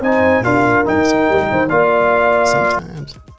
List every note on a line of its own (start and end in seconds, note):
0.00 0.41 C4
0.00 0.44 D#4
0.00 0.43 C5
0.00 0.43 G#5
0.43 0.86 D4
0.43 0.85 F4
0.43 1.47 A#4
0.43 0.85 F5
0.85 1.67 D#4
0.85 1.28 D#4
0.85 1.68 G5
1.28 1.49 G3
1.50 1.69 D#3
1.50 1.69 C5
1.68 2.79 A#3
1.68 2.79 F4
1.68 2.79 D5
1.68 2.79 F5